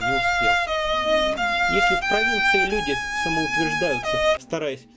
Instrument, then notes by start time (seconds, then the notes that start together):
violin
0.00 F5
0.67 D#5
1.36 F5
2.01 G5
2.69 G#5
4.03 D#5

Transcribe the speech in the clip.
не успел. Если в провинции люди самоутверждаются, стараясь